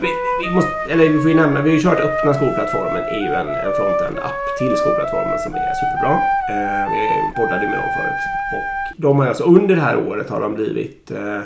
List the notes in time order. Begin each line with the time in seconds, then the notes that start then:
0.01 B4
0.42 D#5
0.92 C#5
1.84 D#5
2.29 E5
3.19 F#5
3.45 E5
3.63 D5
4.13 C#5
4.58 D5
5.03 E5
5.51 F#5
5.95 G5
6.41 F#5
6.62 G5
6.85 A5
7.34 G5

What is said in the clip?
Vi, vi, måste, eller vi får ju nämna, vi har ju kört öppna skolplattformen är ju en, en frontend-app till skolplattformen som är superbra. Eh, vi poddade med dem förut. Och de har alltså under det här året har de blivit eh,